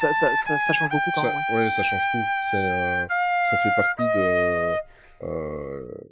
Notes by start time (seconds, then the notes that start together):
0.00 A5
0.45 G#5
0.90 G5
3.08 F5
3.97 D#5